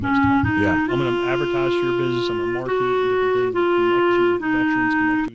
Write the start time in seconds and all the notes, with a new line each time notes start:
0.02 C#4
0.43 D#4
0.87 F4
2.65 F#4
3.53 F4
4.39 D#4